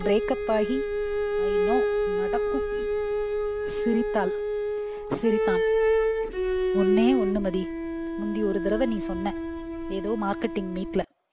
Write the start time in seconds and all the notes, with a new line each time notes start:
0.00 G#4
5.23 A4
6.32 F#4
7.37 E4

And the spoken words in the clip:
பிரேக்கப் ஆகி ஐ நோ நடக்கும். சிரித்தாள். சிரித்தான். ஒன்னே ஒன்று மதி. முந்தி ஒரு தடவை நீ சொன்ன. ஏதோ மார்க்கெட்டிங் மீட்ல